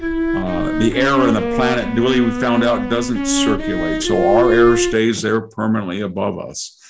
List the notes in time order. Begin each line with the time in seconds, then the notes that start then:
0.00 E4
0.47 D#4
0.92 C#4
1.36 A#3
1.80 B3
3.14 C#4
3.58 D#4
4.03 F4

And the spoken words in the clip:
Uh, the air on the planet, really, we found out doesn't circulate. So our air stays there permanently above us